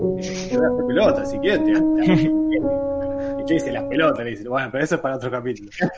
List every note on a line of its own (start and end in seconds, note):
0.00 0.50 F#3
0.50 1.02 B3
1.05 1.55 C#4
1.55 2.59 D#4
2.61 4.16 C#4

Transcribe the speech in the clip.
eh, que te voy a hacer pelota, si quieres te, te Y che, dice las pelotas, le dice, bueno, pero eso es para otro capítulo.